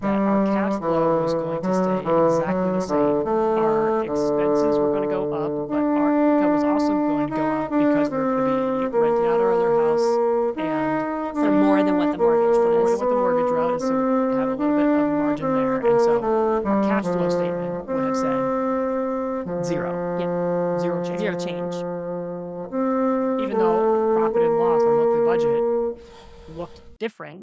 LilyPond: \new Staff \with { instrumentName = "bassoon" } { \time 4/4 \tempo 4 = 74 g4 e4 fis8 e8 fis8 d8 | a4 d2 d'4~ | d'4 dis'8 d'8 c'4 ais4~ | ais4 dis'4 d'4 ais4 |
b4 c'4 d'4 c'8 ais8 | a8 g8 f4 c'2 | f1 | c'4 a4 ais2 | }